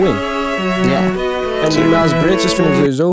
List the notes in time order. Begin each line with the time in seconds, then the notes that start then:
0.00 C#4 G#4 C#5 E5
0.57 F#3 F#4
1.14 B3 B4 D#5
1.43 A3
1.72 G#3 E4 E5
2.01 E3
2.28 A3 C#5
2.57 F#3 F#4 A4
2.70 E4 G#4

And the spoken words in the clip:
wing. Ja. En Zeker. Miles Bridges vind ik sowieso